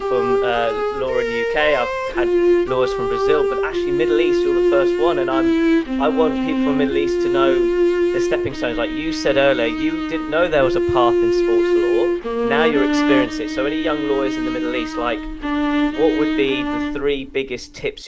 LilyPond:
\new Staff \with { instrumentName = "viola" } { \time 4/4 \tempo 4 = 113 g'4 gis'4 ais'4 c''4 | f'4 g'2 f'4~ | f'2 e'4 c'4~ | c'4 f'2. |
dis'1 | f'2. ais4 | d'4 dis'2.~ | dis'4 d'4 dis'4 d'4 | }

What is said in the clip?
from uh, law in UK. I've had lawyers from Brazil, but actually Middle East, you're the first one, and I'm I want people from Middle East to know the stepping stones. Like you said earlier, you didn't know there was a path in sports law. Now you're experiencing it. So any young lawyers in the Middle East, like what would be the three biggest tips